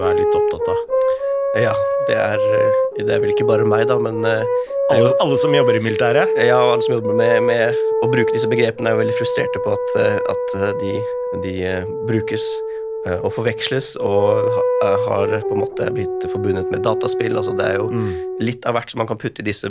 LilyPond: \new Staff \with { instrumentName = "horn" } { \time 4/4 \tempo 4 = 103 gis'4 ais'8 c''8 cis''2 | c''4 gis'2 ais'8 b'8 | cis''4 b'4 a'2 | b'4 a'2 b'4~ |
b'1 | a'1 | b'2 a'8 g'8 fis'4~ | fis'1 | }